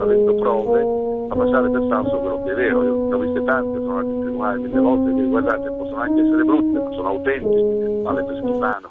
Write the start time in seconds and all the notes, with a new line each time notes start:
0.00 G#3
0.65 A#3
1.34 B3
2.03 C#4
2.68 B3
4.72 C4
5.40 C#4
6.05 D#4
6.72 C#4
7.42 G#3
8.09 C#4
8.42 B3